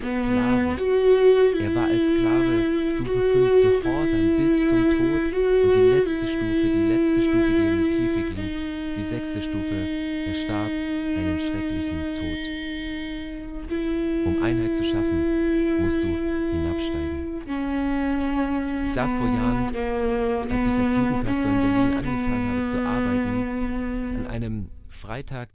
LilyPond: \new Staff \with { instrumentName = "viola" } { \time 4/4 \tempo 4 = 79 b4 fis'4 e'2 | fis'4 e'2 fis'4 | e'2. dis'4~ | dis'1~ |
dis'2 e'2~ | e'2. cis'4~ | cis'4 b4 ais4 b4 | cis'4 b2. | }